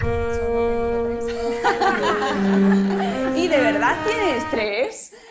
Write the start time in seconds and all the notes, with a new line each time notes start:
0.01 A#3
1.96 G#3
2.34 G3
3.10 C4
3.49 D4
3.90 D#4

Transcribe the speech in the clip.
Solo tengo tres. y de verdad tienes tres.